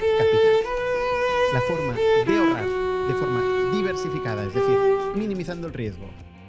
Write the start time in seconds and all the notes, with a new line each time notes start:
0.00 A4
0.64 B4
1.95 A4
2.26 E4
2.59 F#4
4.52 G4